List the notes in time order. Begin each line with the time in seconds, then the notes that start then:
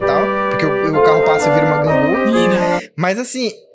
0.00 G3 G4 B4 D5
0.92 A3 F4 C5 F5
1.21 D#4
1.39 B3 D4 D5
1.86 C4 D#4 D#5
2.12 G4 C5
2.32 F3 G#4 D5
2.58 D4 D#5
2.70 F5